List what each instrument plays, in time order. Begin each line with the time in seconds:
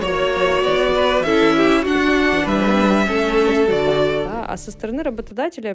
0.00 cello A#3, viola F#4, violin C#5
0.62 cello B3, violin D5
0.95 violin B4
1.22 cello C#4, viola E4, violin A4 E5
1.55 violin G4
1.82 cello D4, viola D4, violin F#4 F#5
2.44 cello G3, violin B4 E5
3.05 cello A3, viola C#4, violin A4
3.68 cello D3, viola F#4, violin D5